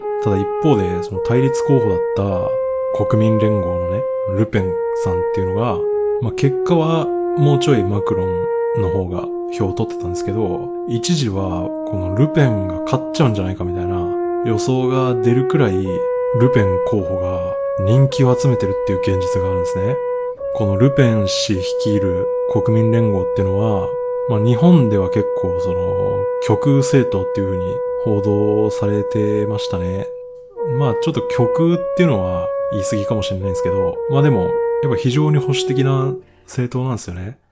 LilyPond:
\new Staff \with { instrumentName = "horn" } { \time 4/4 \tempo 4 = 53 gis'4 ais'4 c''2 | ais'4 gis'8 fis'8 f'4 ais'4 | f'2 dis'2 | f'4 fis'4 b'4 cis''4 |
b'2 cis''4 b'4~ | b'1~ | b'2. ais'8 b'8 | cis''4. b'8 ais'4 fis'4 | }